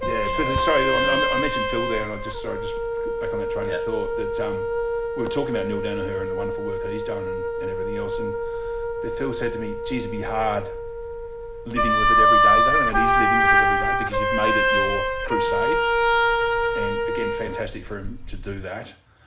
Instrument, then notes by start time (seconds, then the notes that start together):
oboe
0.00 C5
2.34 A#4
11.76 D5
12.92 G4
14.12 C5
15.29 A#4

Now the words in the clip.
yeah, you know. but sorry, Um, I, I mentioned Phil there, and I just sorry, just back on that train Yeah. of thought that um, we were talking about Neale Daniher and the wonderful work he's done and, and everything else, and but Phil said to me, "Geez, it'd be hard." Living with it every day, though, and it is living with it every day because you've made it your crusade and again, fantastic for him to do that.